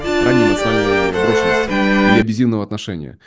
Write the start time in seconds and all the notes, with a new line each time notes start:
0.00 D4 F4 D5 A5
0.55 A#3 G4 G5
1.13 A3 A4 C5 F#5
1.66 G3 D4 B4 G5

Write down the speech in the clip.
ранней эмоциональной брошенности или абьюзивного отношения.